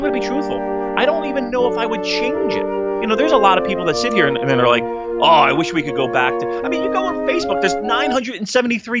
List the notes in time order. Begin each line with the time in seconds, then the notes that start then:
0.00 G3 A#3 D4 G4
1.53 F#3 D4 A4
1.59 A4
2.33 G3 A#4
2.73 G4
3.08 A3 C4 F4 C5
3.51 D5
3.73 D#5
3.89 A#3 D5
4.28 A#4
5.07 F4
5.85 F4 A#4 C#5
6.61 C4 D#4 D#5
7.04 G#4
7.40 C#4 F5
7.79 D#4 F#5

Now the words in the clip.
going to be truthful. I don't even know if I would change it. You know, there's a lot of people that sit here and, and then they're like, "Oh, I wish we could go back to." I mean, you go on Facebook. There's 973